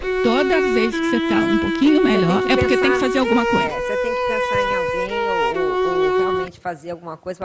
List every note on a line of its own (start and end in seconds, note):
0.02 0.91 F#4
0.91 1.84 E4
1.86 3.22 F#4
3.22 3.68 A#4
3.70 5.08 B4
5.08 5.54 A#4
5.54 6.46 F#4